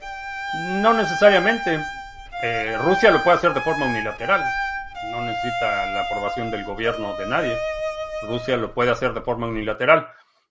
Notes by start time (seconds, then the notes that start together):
0.00 G5
2.31 F5
2.65 G5
3.43 G#5
4.18 G5
4.94 F5
6.82 D#5